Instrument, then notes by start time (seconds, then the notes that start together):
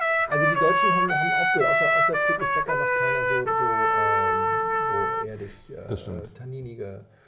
trumpet
0.00 E5
0.30 D5
0.55 C#5
1.08 F#5
1.59 E5
2.13 D5
2.39 C#5
2.67 B4
3.45 A4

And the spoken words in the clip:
also die Deutschen haben, haben aufgehört. Außer, außer Friedrich Becker macht keiner so, so, ähm, so erdig äh, tanninige